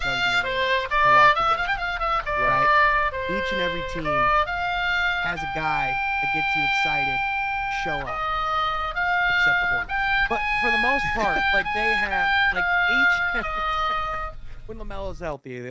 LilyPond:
\new Staff \with { instrumentName = "oboe" } { \time 4/4 \tempo 4 = 134 f''4 c''4 d''4 e''8 f''16 g''16 | f''8 e''8 d''2 c''4~ | c''4 d''4 f''2 | g''1~ |
g''2 dis''2 | f''2 g''4 gis''4~ | gis''4 g''4 gis''4 g''4 | f''2 dis''2 | }